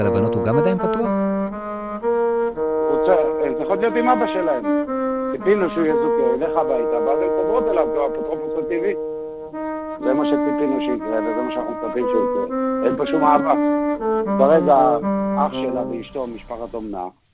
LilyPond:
\new Staff \with { instrumentName = "bassoon" } { \time 4/4 \tempo 4 = 120 ais,4 ais8 a8 g4 gis4 | ais4 dis2~ dis8. dis'16~ | dis'4~ dis'16 d'8 c'4 gis4 ais16~ | ais8. dis2.~ dis16~ |
dis2. dis'4 | d'2 dis'2 | b4 c'4 cis'4 d'4 | a8 g8 f8 d8 g4 c4 | }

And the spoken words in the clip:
על הבנות הוא גם עדיין פתוח? זה יכול להיות עם אבא שלהם. ציפינו שהוא יזוכה, ילך הביתה, ואז הן חוזרות אליו האפוטרופוס הטבעי. זה מה שציפינו שיקרה, וזה מה שאנחנו מצפים שיקרה. אין פה שום מאבק. כרגע אח שלה ואשתו משפחת אומנה,